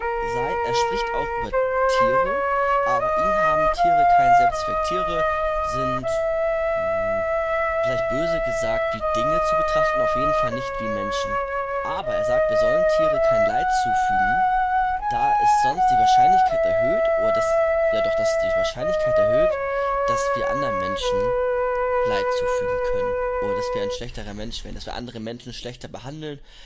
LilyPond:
\new Staff \with { instrumentName = "flute" } { \time 4/4 \tempo 4 = 80 ais'2 c''4 cis''4 | dis''4 f''4 dis''2 | e''1 | dis''2 cis''2 |
dis''4. e''8 fis''2 | gis''4 fis''4 e''2~ | e''4 dis''4 cis''2 | b'1 | }